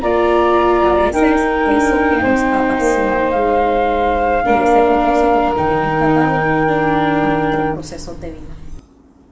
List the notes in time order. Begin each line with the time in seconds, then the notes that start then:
0.00 A#3 F4 D5 A#5
1.12 D#4 A#4 G5
1.65 D4
2.21 C4 C5
2.78 A#3
3.30 G#3 F5
4.44 A#3 D4 A#4
5.56 D#3 D#4 G5
6.66 D4